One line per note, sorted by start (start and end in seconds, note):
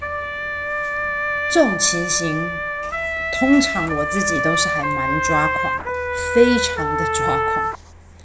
0.00 2.91 D5
2.91 3.88 E5
3.88 4.82 D5
4.82 5.78 C5
5.85 6.76 B4
6.76 7.73 A4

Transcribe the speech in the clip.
这种情形，通常我自己都是还蛮抓狂的，非常的抓狂。